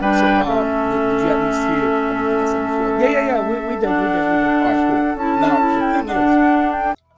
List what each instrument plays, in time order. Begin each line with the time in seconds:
0.00 bassoon G3, clarinet D4, oboe B4, flute G5
0.44 bassoon A3, clarinet C#4, oboe A4, flute E5
3.81 clarinet D4, bassoon D4, flute F#5
5.15 bassoon C#4, clarinet E4, flute A5
5.37 clarinet D4
5.59 clarinet E4
5.80 flute G5
6.05 clarinet D4, bassoon D4, flute F#5
6.72 flute G5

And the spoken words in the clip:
So, um, did, did you at least hear everything I said before? Though? Yeah, yeah, yeah. We, we did, we did, we did. All right, cool. Now, the thing is,